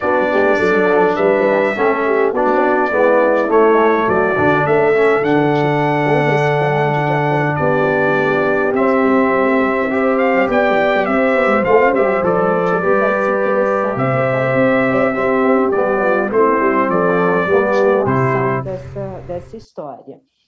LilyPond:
<<
  \new Staff \with { instrumentName = "trumpet" } { \time 4/4 \tempo 4 = 103 d''2 e''2 | d''2 cis''4 d''4 | e''4 fis''2.~ | fis''4 d''2 e''4~ |
e''4. f''8 g''4 e''4 | f''8 e''8 d''2. | e''2. d''4 | c''4 d''2 c''4 | }
  \new Staff \with { instrumentName = "horn" } { \time 4/4 fis'8 g'8 a'4 b'4 a'8 g'8 | fis'4 e'2 fis'4 | a'1~ | a'4 g'2.~ |
g'4 c''4 d''4 c''4~ | c''2 b'2 | c''2 g'4. f'8 | e'4 a'4 g'2 | }
  \new Staff \with { instrumentName = "trombone" } { \time 4/4 d'2. cis'4 | d'4 b4 a4. d'8~ | d'8 cis'8 d'2.~ | d'2. c'4~ |
c'4 g'2. | f'8 g'8 a'4 g'2~ | g'2 c'4 b4 | c'2 b4 e'4 | }
  \new Staff \with { instrumentName = "tuba" } { \time 4/4 b4 fis4 g4 a4 | b4 gis4 a4 fis8 d8 | a4 d2.~ | d4 b2 c'4~ |
c'2 b4 c'8 b8 | a8 g8 f4 g2 | c4 c'2 g4 | a8 g8 f4 g4 c4 | }
>>